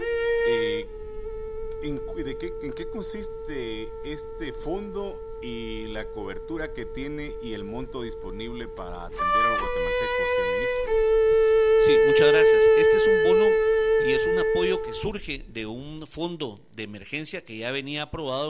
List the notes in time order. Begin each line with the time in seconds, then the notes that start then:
0.00 A#4
0.83 A4
9.18 D5
9.61 B4
10.86 A4